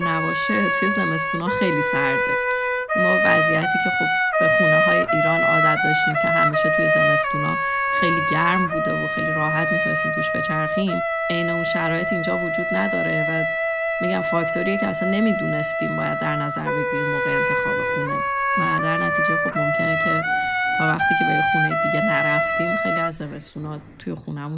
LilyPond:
\new Staff \with { instrumentName = "trumpet" } { \time 4/4 \tempo 4 = 83 cis''2 b'2 | dis''4 fis''4 dis''4 e''4 | fis''8 e''8 dis''4 cis''2 | dis''2. e''4~ |
e''1~ | e''2. b'4~ | b'4 cis''4 d''4 e''4 | fis''4 g''4 e''2 | }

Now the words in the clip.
نباشه توی زمستونا خیلی سرده. ما وضعیتی که خب به خونه های ایران عادت داشتیم که همیشه توی زمستونا خیلی گرم بوده و خیلی راحت می‌تونستیم توش بچرخیم. عین اون شرایط اینجا وجود نداره و میگم فاکتوریه که اصلا نمی‌دونستیم باید در نظر بگیریم موقع انتخاب خونه. و در نتیجه خب ممکنه که تا وقتی که به یه خونه دیگه نرفتیم خیلی از زمستونا توی خونهمون